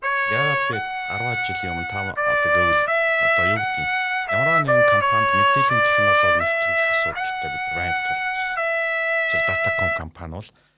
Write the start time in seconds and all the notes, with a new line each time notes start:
0.02 C#5
0.72 F#5
2.16 D5
2.87 E5
3.56 F#5
4.28 E5
4.67 D5
5.01 C#5
5.69 D5
6.40 E5
7.15 F#5
8.56 E5